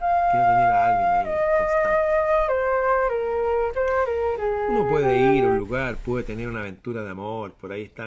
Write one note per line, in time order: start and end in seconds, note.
0.00 1.24 F5
1.24 2.48 D#5
2.48 3.09 C5
3.09 3.71 A#4
3.75 4.05 C5
4.05 4.37 A#4
4.37 5.00 G#4
5.01 5.63 G4